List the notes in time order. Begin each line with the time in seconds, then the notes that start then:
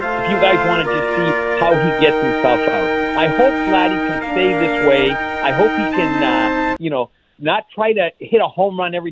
0.00 A3 F4 C5 F5
0.82 A#3 A#4 D5
1.70 D#3 D#4 G5
3.39 D#4
4.21 A#3 D4 F5
5.07 D#4 G5
5.91 C4 C5 A5